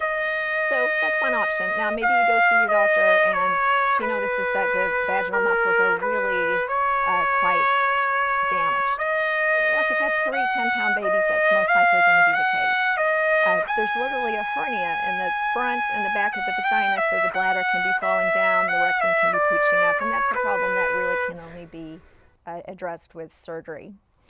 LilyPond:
\new Staff \with { instrumentName = "trumpet" } { \time 4/4 \tempo 4 = 90 dis''2. f''4 | dis''4 cis''4 b'2 | ais'4 b'4 cis''2~ | cis''4. dis''2 fis''8~ |
fis''8 dis''4 f''4 fis''4 dis''8~ | dis''8 gis''2.~ gis''8~ | gis''8 fis''8 g''8 e''8 fis''4 e''4 | fis''8 e''8 d''4 cis''8 b'4. | }